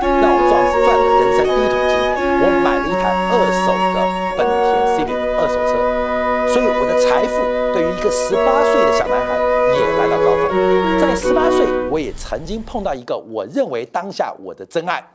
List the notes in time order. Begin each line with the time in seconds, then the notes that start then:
0.00 C#4 F4 C#5 G#5
0.36 B3
0.71 A#3 F#4 A#5
1.44 B3 D#5 G#5
2.15 C#4 F4 C#5
2.85 F#3 F#4 A#5
4.34 A#3 F#5
5.06 B3 B4 D#5
8.29 A#3 C#5 E5
9.03 B3 B4 D#5
9.74 E3 G#4 C#5
10.48 F#3 F#4 A#4
10.83 E4
11.21 B2 D#4 F#4 B4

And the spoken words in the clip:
让我赚赚了人生第一桶金。我买了一台二手的本田 Civic 二手车啊。所以我的财富对于一个十八岁的小男孩也来到高峰。在十八岁，我也曾经碰到一个我认为当下我的真爱